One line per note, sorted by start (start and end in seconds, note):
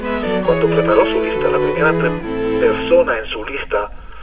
0.00 0.22 G#3
0.00 0.44 B3
0.00 0.21 B4
0.00 0.22 E5
0.21 0.46 F#3
0.21 0.43 A4
0.21 0.44 D5
0.44 0.90 E3
0.44 1.33 E4
0.44 0.89 G#4
0.44 0.66 C#5
0.68 0.89 D5
0.89 1.35 A3
0.89 1.77 A4
0.89 1.11 C#5
1.12 2.22 B4
1.33 1.75 D3
1.33 1.76 F#4
1.75 2.19 E3
1.75 1.98 E4
1.75 2.20 G#4
2.01 2.23 D4
2.20 3.11 A2
2.20 3.12 C4
2.20 3.09 E4
2.20 3.11 A4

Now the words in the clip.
Cuando preparó su lista, la primera persona en su lista